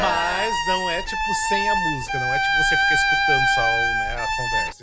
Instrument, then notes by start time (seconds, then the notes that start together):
violin
0.00 A#5
1.06 A5
2.07 G5
4.16 A5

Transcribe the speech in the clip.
Mas não é tipo sem a música, não é tipo você ficar escutando só né, a conversa.